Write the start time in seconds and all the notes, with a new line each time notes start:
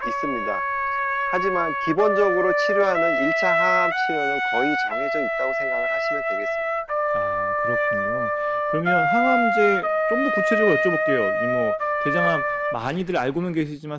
0.00 C#5
1.98 D5
2.94 E5
3.91 F#5
4.90 E5
6.89 D5
8.84 F5
9.82 D#5
11.79 D5